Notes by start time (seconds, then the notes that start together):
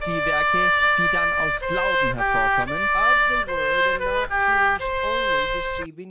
0.00 D5
1.61 C5
2.17 G4
2.66 D5
3.47 C5
3.99 B4
4.30 G4
4.79 C5